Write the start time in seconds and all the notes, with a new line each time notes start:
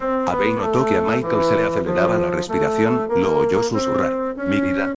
0.00 C4
0.30 B3
0.60 A3
1.21 E3
1.85 F3
2.48 A3
3.08 A#3
3.73 C4
4.36 C#4